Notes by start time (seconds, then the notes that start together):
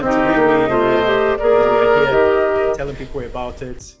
0.00 C4 D#4 G4 D#5
0.35 A#3
0.68 A3 F4 C5
1.05 G4
1.37 A#3 G#4 A#4 D5
2.08 D#3 G4 D#5